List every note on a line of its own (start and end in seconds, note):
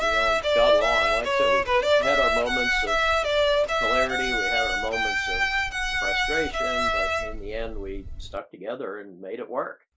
0.00 0.41 E5
0.43 0.81 D5
0.81 1.22 E5
1.24 1.65 C#5
1.65 1.82 B4
1.82 2.02 D5
2.02 2.43 E5
2.46 2.86 F#5
2.87 3.24 E5
3.24 3.64 D5
3.68 4.09 E5
4.09 4.90 F#5
4.92 5.71 G5
5.71 6.52 F#5
6.53 7.34 E5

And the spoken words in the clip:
We all got along. Like I said, we had our moments of hilarity, we had our moments of frustration, but in the end we stuck together and made it work.